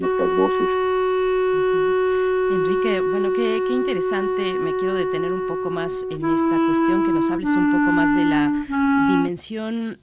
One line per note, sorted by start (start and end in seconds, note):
0.00 6.19 F#4
6.20 7.40 E4
7.40 8.64 D4
8.68 9.28 C#4